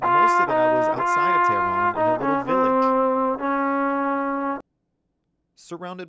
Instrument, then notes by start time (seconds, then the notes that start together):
trombone
0.02 F4
0.48 D#4
0.98 F4
1.95 D#4
2.21 C#4
2.45 C4
3.39 C#4